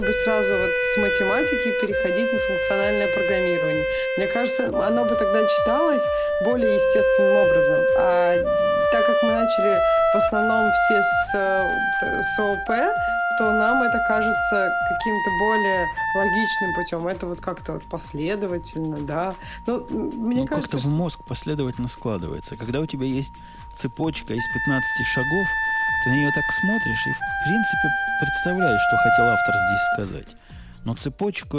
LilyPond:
\new Staff \with { instrumentName = "clarinet" } { \time 4/4 \tempo 4 = 64 b'2 c''2~ | c''4 d''2 c''4~ | c''4 d''4 e''4 f''4 | g''4. f''2~ f''8 |
ais''4 a''4 ais''2~ | ais''1~ | ais''2 a''2~ | a''4 g''4. f''4. | }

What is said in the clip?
бы сразу вот с математики переходить на функциональное программирование, мне кажется, оно бы тогда читалось более естественным образом. А так как мы начали в основном все с, с ООП, то нам это кажется каким-то более логичным путем. Это вот как-то вот последовательно, да. Ну, мне ну, кажется, как-то что... в мозг последовательно складывается. Когда у тебя есть цепочка из 15 шагов, ты на нее так смотришь и, в принципе, представляешь, что хотел автор здесь сказать. Но цепочку